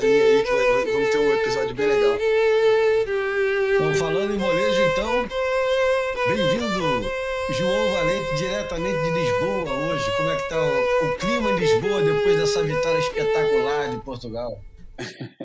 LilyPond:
\new Staff \with { instrumentName = "violin" } { \time 4/4 \tempo 4 = 137 a'4 b'4 a'2 | gis'4 a'2 g'4~ | g'2 c''4. b'8 | c''2 b'8 c''8 d''8 b'8 |
c''1 | b'2 cis''2 | b'4. cis''8 b'8 a'8 gis'4~ | gis'4 b'4 a'2 | }